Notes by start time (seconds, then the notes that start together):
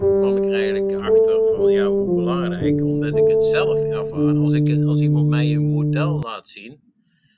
0.00 G3
1.04 A3
1.57 G3
2.06 F3
2.61 D3
3.12 A3
4.14 D3